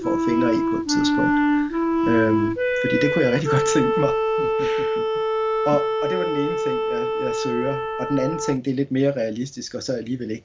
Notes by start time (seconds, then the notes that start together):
0.00 E4
0.85 D4
1.69 E4
2.55 B4
3.43 A4